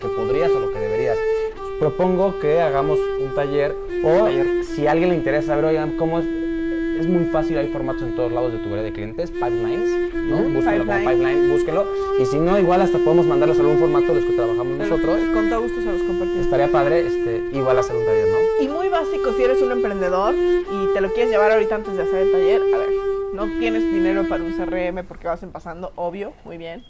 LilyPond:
\new Staff \with { instrumentName = "viola" } { \time 4/4 \tempo 4 = 77 g'4 a'4 g'2~ | g'4 f'4 e'2~ | e'1 | f'4 e'4 f'4 g'4 |
f'2. e'4 | f'2~ f'8 g'8 a'4 | g'2 f'8 g'8 a'4 | g'2 e'2 | }